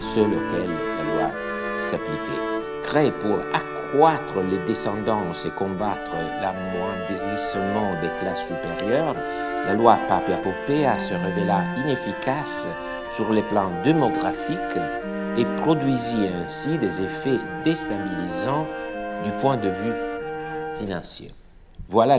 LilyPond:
<<
  \new Staff \with { instrumentName = "flute" } { \time 4/4 \tempo 4 = 92 a'8 b'8 cis''4 d''4 cis''4 | d''1~ | d''4 fis''4 e''4 f''4 | g''4 e''4 f''4 g''4 |
a''1 | ais''4 g''4 f''4 dis''4 | f''4 g''2.~ | g''4 f''2 g''4 | }
  \new Staff \with { instrumentName = "clarinet" } { \time 4/4 e'4 a'4 b'4 a'4~ | a'1~ | a'4 d''4 cis''4 d''4~ | d''4 c''4 a'4 c''4~ |
c''2. d''4~ | d''4 ais'2.~ | ais'1 | c''2 ais'2 | }
  \new Staff \with { instrumentName = "cello" } { \time 4/4 cis'8 d'8 e'4 f'4 e'4 | fis'1~ | fis'4 a'2. | g'2 f'4 e'4 |
f'1~ | f'4 dis'4 f'4 dis'4~ | dis'8 d'8 dis'2.~ | dis'2 d'4 ais4 | }
  \new Staff \with { instrumentName = "cello" } { \time 4/4 a,4 a4 gis4 a4 | d1~ | d4 d'4 a4 d'8 c'8 | b4 c'4 d'4 c'8 ais8 |
a8 g8 f4 f'8 e'8 d'8 c'8 | ais4 dis'4 d'4 g4 | ais4 dis2 dis'8 d'8 | c'8 ais8 gis4 ais4 dis4 | }
>>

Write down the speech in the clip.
seuls auxquels la loi s'appliquait. Créé pour accroître les descendances et combattre l'amoindrissement des classes supérieures, la loi Papia Popea se révéla inefficace sur les plans démographiques et produisit ainsi des effets déstabilisants du point de vue financier. Voilà